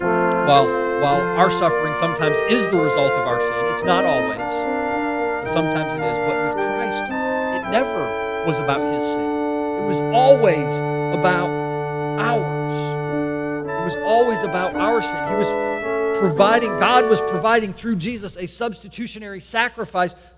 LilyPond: <<
  \new Staff \with { instrumentName = "trumpet" } { \time 4/4 \tempo 4 = 110 f'4 c''2 d''4 | dis''4 f''4 d''4 dis''4 | f''2 g''4 f''4 | g''4 a''4 g''2 |
fis''1~ | fis''1~ | fis''4 a''4. g''8 fis''4 | e''2 d''2 | }
  \new Staff \with { instrumentName = "horn" } { \time 4/4 c'4 f'4 a'4 ais'4~ | ais'4 c''4 ais'4. a'8 | ais'1~ | ais'4 c''4 a'2~ |
a'1~ | a'1~ | a'1 | b'4 a'4. gis'8 a'4 | }
  \new Staff \with { instrumentName = "trombone" } { \time 4/4 a4 c'4 f'2 | g'4 f'2 dis'4 | d'2 dis'4 d'4~ | d'4 dis'4 e'2 |
d'1~ | d'1~ | d'4 e'8 d'8 e'4 d'4~ | d'4 cis'4 d'8 e'8 fis'4 | }
  \new Staff \with { instrumentName = "tuba" } { \time 4/4 f4 a4 f4 ais4 | a8 g8 a4 ais4 c'4 | ais8 c'8 d'8 ais8 dis4 ais4 | g4 c'4 cis'2 |
d'2 d2~ | d1 | d'4 cis'2 d'4 | gis4 a4 b4 a4 | }
>>